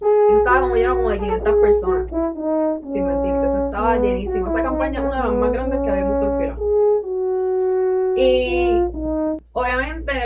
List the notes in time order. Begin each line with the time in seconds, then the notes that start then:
0.01 G#4
0.47 F#4
1.19 G#4
1.29 A4
1.42 G#4
1.83 F#4
2.11 E4
2.35 D#4
2.82 C#4
3.76 B3
4.25 F#4
4.45 E4
4.67 D#4
4.92 C#4
5.16 B3
5.60 C#4
6.57 G#4
7.02 F#4
8.45 F4
8.93 D#4